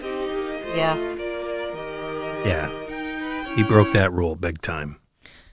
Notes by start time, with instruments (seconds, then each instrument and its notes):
0.00 cello C4, viola D#4, violin G4 D#5
0.32 cello A#3
0.61 cello A3, viola F4, violin C5
0.87 violin F4
1.17 cello A#3, violin A#4 D5
1.73 cello D#3, viola G4, violin D#5
2.85 viola D#4, cello D#4, violin G5
3.19 violin B4
3.44 cello C#4, viola E4, violin C#5